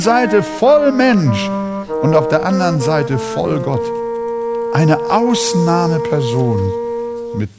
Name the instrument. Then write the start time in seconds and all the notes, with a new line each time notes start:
bassoon
0.02 D#4
0.62 G#3
1.24 G3
1.86 D#3
2.47 C4
2.78 A#3
3.10 A3
3.41 F3
3.71 A#3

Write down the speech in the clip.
Seite voll Mensch und auf der anderen Seite voll Gott. Eine Ausnahmeperson mit